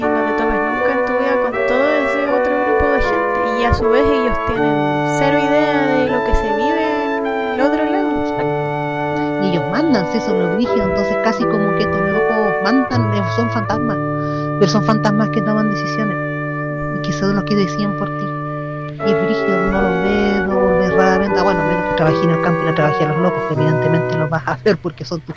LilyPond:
<<
  \new Staff \with { instrumentName = "trumpet" } { \time 4/4 \tempo 4 = 79 d''2 e''4 d''4~ | d''4 cis''4 fis''2 | a''4. g''8 fis''2~ | fis''2 e''4 d''4~ |
d''4 cis''4 d''2~ | d''1~ | d''4 e''4 fis''4 d''4 | b'4 cis''2 b'4 | }
  \new Staff \with { instrumentName = "horn" } { \time 4/4 a'4 b'4 cis''4 b'4~ | b'4 a'2.~ | a'1~ | a'4 b'2. |
a'1~ | a'1~ | a'4. g'8 fis'2 | b'2 ais'4 fis'4 | }
  \new Staff \with { instrumentName = "trombone" } { \time 4/4 fis'2 g'4 fis'4 | f'4 e'4 d'2 | e'8 d'8 e'4 d'2~ | d'2 e'4 g'4 |
fis'4 e'4 fis'2~ | fis'1~ | fis'4 cis'2 b8 cis'8 | d'4 g'4 fis'8 e'8 dis'4 | }
  \new Staff \with { instrumentName = "tuba" } { \time 4/4 d'4 b4 ais4 b8 a8 | gis4 a4 d4 d'4 | cis'2 d'4 d4 | d'8 cis'8 b8 a8 g4 e4 |
a4 a,4 d2~ | d1~ | d4 a4 ais4 b8 a8 | g8 fis8 e4 fis4 b,4 | }
>>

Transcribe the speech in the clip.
y no te topes nunca en tu vida con todo ese otro grupo de gente. Y a su vez ellos tienen cero idea de lo que se vive en el otro lado. Exacto. Y ellos mandan, si eso es lo brígido, entonces casi como que estos locos mandan, eh, son fantasmas, pero son fantasmas que toman decisiones y que son los que deciden por ti y es brígido, no los ves, no volvés raramente, ah, bueno, menos que trabajé en el campo y la trabajé a los locos, que evidentemente los vas a ver porque son tus